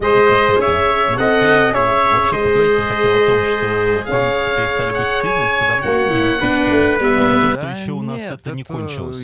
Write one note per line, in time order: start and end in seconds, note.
0.00 0.57 G#3
0.00 1.17 G#4
0.00 0.60 C5
0.00 0.60 D#5
0.57 1.15 C#4
0.57 1.19 C#5
0.57 1.17 E5
1.17 1.71 C4
1.17 1.72 A4
1.17 1.74 D#5
1.17 1.74 F#5
1.71 2.29 C#4
1.71 5.80 G#4
1.71 2.31 C#5
1.71 2.32 E5
2.31 4.06 G#3
2.31 4.06 C5
2.31 4.05 D#5
4.05 5.82 C#4
4.05 6.40 C#5
4.05 4.92 F5
4.93 5.23 F#5
5.25 5.81 G#5
5.81 6.41 A#3
5.81 6.09 F#4
5.81 6.98 F#5
6.09 6.38 E4
6.40 6.70 B3
6.40 6.98 D4
6.40 7.55 B4
6.70 6.99 A3
6.99 7.55 G3
6.99 7.55 B3
6.99 7.55 E5